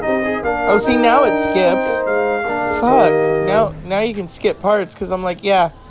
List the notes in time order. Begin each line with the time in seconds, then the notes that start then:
0.00 C4 D#4 G4 D#5
0.22 D#4 G#4
0.42 A#3 D4 A#4 F5
0.81 D#4 G5
1.24 D4
1.62 C4 C5
1.86 A#3
2.05 G#3 F5
2.43 A#3 D4 A#4
2.66 G#4
2.85 D#3 A#3 G4 D#5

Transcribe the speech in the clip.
Oh, see now it skips. Fuck. Now now you can skip parts cuz I'm like, yeah,